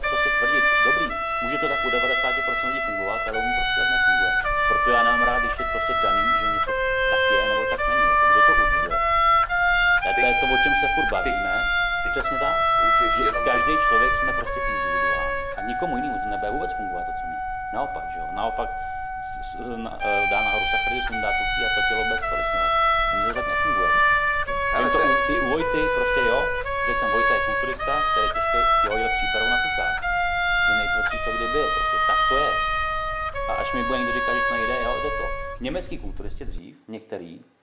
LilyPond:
\new Staff \with { instrumentName = "oboe" } { \time 4/4 \tempo 4 = 54 d''4 e''2 fis''4 | d''4 e''4 c''4 d''4 | e''8 f''8 g''4 f''4 e''4 | d''4 cis''4 fis''2~ |
fis''2 g''4 fis''4 | e''4 d''4 cis''4 b'4 | cis''4 dis''8 e''8 fis''4 f''4 | dis''2 cis''2 | }